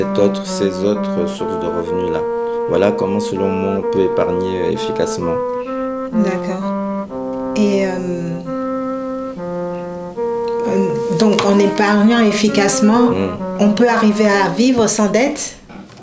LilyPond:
\new Staff \with { instrumentName = "bassoon" } { \time 4/4 \tempo 4 = 130 g4 fis4 g4 a4 | ais2.~ ais16 a8.~ | a16 ais2 a4 b8.~ | b16 c'4 f4 g4 c8.~ |
c2~ c16 c'4.~ c'16~ | c'16 f4.~ f16 ais2~ | ais4 dis'4 gis4 cis'8 c'8 | ais8 gis8 fis4 gis4 cis4 | }